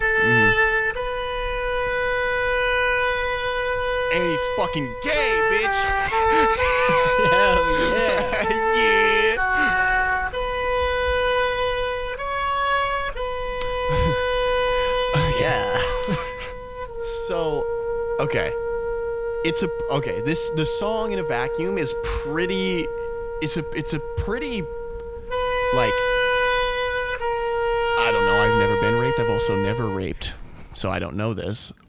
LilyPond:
\new Staff \with { instrumentName = "oboe" } { \time 4/4 \tempo 4 = 64 a'4 b'2.~ | b'4. a'8 g'8 a'8 b'4~ | b'4 a'4 fis'4 b'4~ | b'4 cis''4 b'2~ |
b'2 ais'2~ | ais'1~ | ais'2. b'4~ | b'4 ais'2. | }